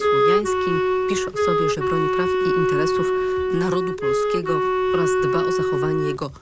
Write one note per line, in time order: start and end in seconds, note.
0.00 0.42 G#4
0.42 1.30 F#4
1.33 1.77 G#4
1.77 3.98 F#4
3.98 4.42 G#4
4.42 6.17 F#4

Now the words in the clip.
Słowiański pisze o sobie, że broni praw i interesów narodu polskiego oraz dba o zachowanie jego